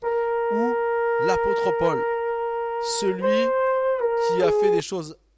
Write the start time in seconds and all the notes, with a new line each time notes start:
0.02 A#4
3.20 C5
4.00 A#4
4.40 G#4